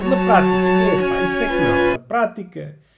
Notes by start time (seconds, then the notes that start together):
0.00 F#3 F#4 C#5 A5
1.00 C#4 G#5
1.49 F4 B4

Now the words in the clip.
Na prática, é pá, isso é que não. Na prática,